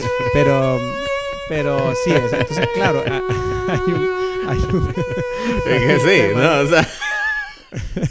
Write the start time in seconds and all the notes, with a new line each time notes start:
0.01 B4
0.61 C#5
1.57 B4
2.48 A#4
3.08 F#4
4.93 B4